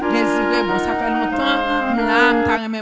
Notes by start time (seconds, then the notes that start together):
0.00 D4 F4 A#4 G#5
0.66 D#4 F#5
0.98 D#4
1.30 G#3 C5 F5
1.64 D4
1.80 C4
1.95 A#3 D4 A#4
2.29 G#4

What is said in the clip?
désirent bon ça fait longtemps, je suis